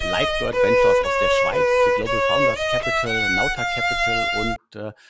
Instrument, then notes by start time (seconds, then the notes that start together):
violin
0.00 D#5
0.52 B4
1.03 C#5
1.52 B4
2.05 C#5
2.56 D#5
2.82 E5
3.06 F#5
3.56 F5